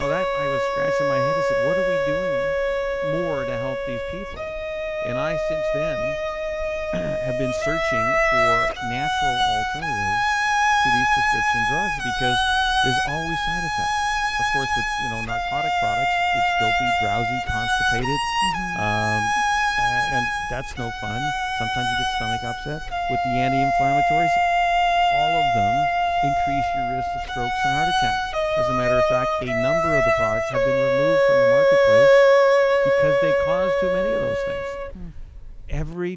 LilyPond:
\new Staff \with { instrumentName = "violin" } { \time 4/4 \tempo 4 = 55 cis''1 | dis''2. e''4 | fis''4 gis''2 fis''4 | gis''2 f''2 |
fis''8 ais''8 gis''2 fis''4~ | fis''4 f''2.~ | f''4 fis''4 dis''4 e''4 | cis''1 | }